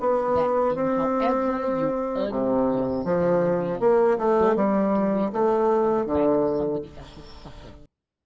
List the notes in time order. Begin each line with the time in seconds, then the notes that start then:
0.00 B3
0.75 C4
2.30 C3
3.04 F3
3.79 A#3
4.18 A3
4.55 G3
5.32 A3
6.05 D3